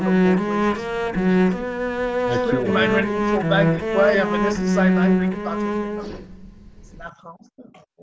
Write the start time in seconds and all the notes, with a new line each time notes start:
0.00 F#3
0.38 G#3
0.75 A#3
1.15 F#3
1.52 B3
2.65 A3
3.03 G#3
3.41 E3
3.80 A3
4.17 G#3
4.55 F#3
5.33 G#3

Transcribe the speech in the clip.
comme both ways aussi. Fait que okay. au line running fullback des fois, il revenait sur le sideline, mais c'était comme. C'est la France.